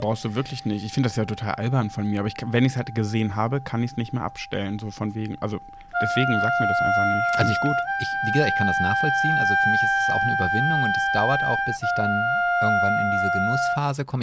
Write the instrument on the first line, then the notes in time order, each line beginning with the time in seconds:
clarinet
0.00 G5
5.92 F5
7.85 G5
11.81 F5